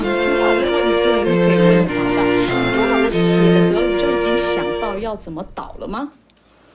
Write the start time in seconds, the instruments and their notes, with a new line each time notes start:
0.00 cello A3, viola F4, violin C5 F5
0.63 cello A#3, violin A#4 D5
1.24 cello F3, violin A4 C5
1.56 viola D#4
1.86 cello A#2, viola D4, violin F4 A#4
2.48 cello A3, viola C4, violin F5
2.80 violin G4
3.09 cello F3, viola F4, violin A4 D#5
3.73 cello A#3, violin A#4 D5